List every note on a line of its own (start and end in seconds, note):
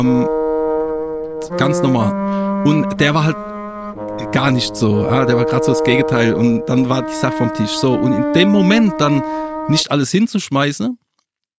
0.02 1.49 D#3
1.49 1.97 F3
1.97 2.96 G3
2.96 3.94 G#3
3.94 4.90 G#2
4.90 6.87 D#3
6.89 7.87 D#4
7.89 8.84 D4
8.84 9.83 D#4